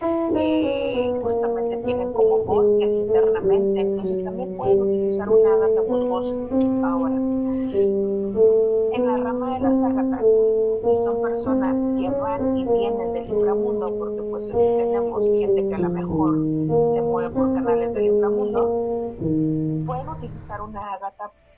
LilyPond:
\new Staff \with { instrumentName = "tuba" } { \time 4/4 \tempo 4 = 97 e'8 dis'8 cis'8 b8 ais4 b8 a8 | gis4 a8 g4 fis4 g8~ | g8 a4 b4 c'4.~ | c'8 g4 a4 b4 c'8~ |
c'8 a4 ais4 c'4 cis'8 | c'8 ais4 gis2 ais8~ | ais8 gis8 g8 f8 dis4 ais4 | c'8 ais8 gis4 ais4 dis4 | }